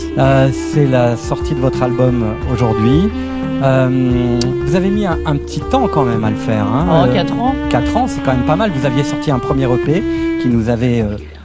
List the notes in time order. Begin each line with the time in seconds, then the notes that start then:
0.00 E4
1.22 F4
2.48 G4
3.10 C4
3.71 F4
5.59 G4
6.21 C4
6.82 C#4
7.43 D4
8.03 C#4
8.67 D4
9.29 G4
9.58 F4
9.89 E4